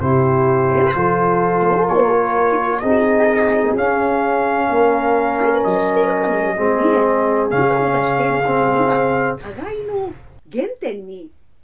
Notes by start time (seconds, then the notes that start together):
0.00 C3 E4 G4 C5
0.94 F3 F4 A4
1.87 A#3 A#4 C#5
2.79 C4 D#4 G#4 D#5
3.74 C#4 F5
4.69 A#3 A#4
5.63 F#3 D#5
6.56 G#3 C4 G#4
7.50 C#3 C#4 F5
8.45 C4